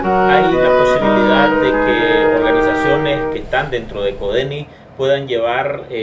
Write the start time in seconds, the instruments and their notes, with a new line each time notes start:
0.00 bassoon F#3, clarinet F#4, oboe A#4, flute F#5
0.50 bassoon B3, oboe B4, flute D#5
0.99 bassoon G3, clarinet D#4, oboe A#4
1.27 flute C#5
1.47 bassoon G#3, flute B4
1.72 oboe G#4
1.95 bassoon D#3, flute A#4
2.41 oboe G4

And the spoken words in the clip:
¿Hay la posibilidad de que organizaciones que están dentro de CODENI puedan llevar